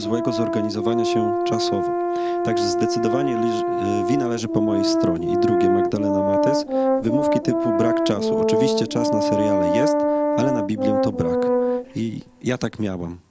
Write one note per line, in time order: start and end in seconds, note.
0.00 0.73 E4
0.73 4.43 F4
4.43 5.18 E4
5.18 5.92 F4
5.93 6.66 D4
6.66 7.03 C4
7.06 7.41 D4
7.41 8.14 E4
8.14 8.87 A3
8.87 10.72 D4
10.75 11.11 C4
11.11 11.85 B3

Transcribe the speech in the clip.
złego zorganizowania się czasowo. Także zdecydowanie wina leży po mojej stronie. I drugie, Magdalena Matys. Wymówki typu brak czasu. Oczywiście czas na seriale jest, ale na Biblię to brak. I ja tak miałam.